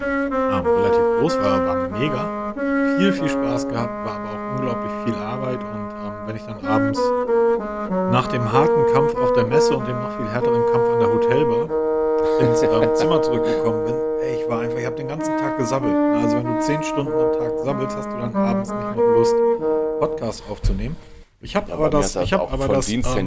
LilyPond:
\new Staff \with { instrumentName = "bassoon" } { \time 4/4 \tempo 4 = 95 cis'8 c'8 ais4 c'4 gis4 | cis'4 cis4 gis2~ | gis2~ gis8 cis'8 b8 ais8 | gis8 fis8 gis8 ais4 b8 ais8 gis8~ |
gis8 ais2 dis4.~ | dis1 | dis'4 d'4 dis'4 dis4 | gis4 g8 gis8 ais4 dis4 | }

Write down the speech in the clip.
Ähm, relativ groß, war, war mega, hat viel, viel Spaß gehabt, war aber auch unglaublich viel Arbeit und ähm, wenn ich dann abends nach dem harten Kampf auf der Messe und dem noch viel härteren Kampf an der Hotelbar ins ähm, Zimmer zurückgekommen bin, ey, ich war einfach, ich habe den ganzen Tag gesabbelt. Na, Also wenn du zehn Stunden am Tag sabbelst, hast du dann abends nicht noch Lust, Podcast aufzunehmen. Ich habe aber Bei mir das, hat's ich habe aber von das, Dienst her ähm,